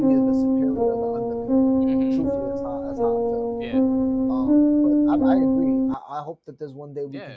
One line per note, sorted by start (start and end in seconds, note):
0.00 0.74 C4
0.76 1.47 A#3
1.47 2.21 C4
2.23 2.97 C#4
2.97 3.71 A#3
3.71 4.45 C4
4.45 5.19 D4
5.19 5.93 C4